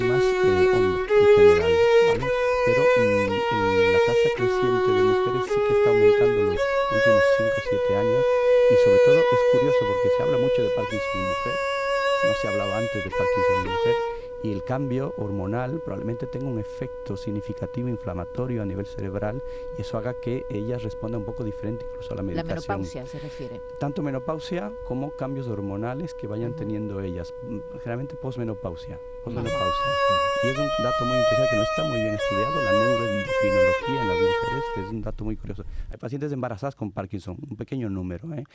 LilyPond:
\new Staff \with { instrumentName = "violin" } { \time 4/4 \tempo 4 = 55 fis'4 gis'8 ais'8 b'4 ais'4 | fis'4 gis'4 cis''4 b'4~ | b'2 cis''2 | b'8 ais'8 b'2.~ |
b'1~ | b'1~ | b'2. cis''4 | dis''4. cis''4 c''8 ais'4 | }